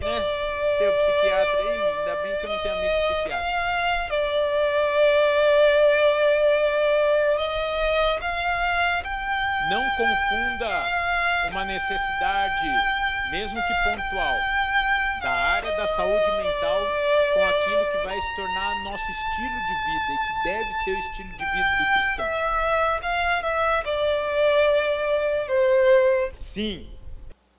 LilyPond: \new Staff \with { instrumentName = "violin" } { \time 4/4 \tempo 4 = 73 d''2. dis''4 | f''4 d''2.~ | d''4 dis''4 f''4 g''4~ | g''4 f''4 g''2~ |
g''8 f''8 g''4. f''8 dis''4 | d''2 ais''4 a''4~ | a''2 g''4 e''4 | f''8 e''8 d''2 c''4 | }